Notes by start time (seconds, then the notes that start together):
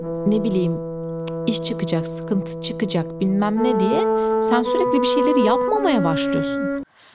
0.00 E3
3.55 A3
4.62 B3
5.72 C#4